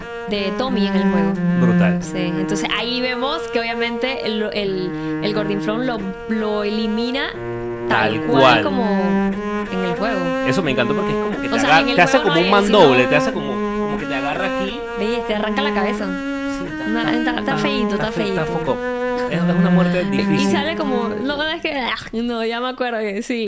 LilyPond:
\new Staff \with { instrumentName = "cello" } { \time 4/4 \tempo 4 = 90 ais8 gis8 g4 f4 dis4 | ais2. dis4~ | dis4 ais2 ais,4 | dis4 g4 gis8 ais8 c'4 |
gis4 cis'4 ais4 c'4 | gis4 cis'8 c'8 ais4 gis4 | cis'4 dis'4 gis4 ais4 | b4 f4 g4 gis4 | }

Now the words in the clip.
de Tommy en el juego. Brutal. Sí, entonces ahí vemos que obviamente el, el, el Gordinflón lo, lo elimina tal, Tal cual, cual. como en el juego. Eso me encantó porque es como que te, sea, te hace no como un mandoble, sino- te hace como, como que te agarra aquí. ¿Veis? Te arranca la cabeza. Sí, está, está- está feíto, está fe- Está feíto. foco. Es, es una muerte difícil. Y sale como. No, es que. ah, No, ya me acuerdo que sí.